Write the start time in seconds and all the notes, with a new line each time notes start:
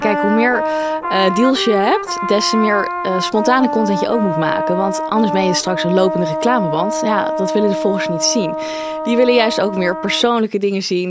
0.00 D4
0.52 D#4
1.02 F4
1.54 G4
2.06 F4
3.33 D#4
3.57 D4
4.10 D#4
5.12 D4
5.62 D#4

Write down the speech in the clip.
Kijk, hoe meer eh, deals je hebt, des te meer spontane content je ook moet maken. Want anders ben je straks een lopende reclameband. Ja, dat willen de volgers niet zien. Die willen juist ook meer persoonlijke dingen zien.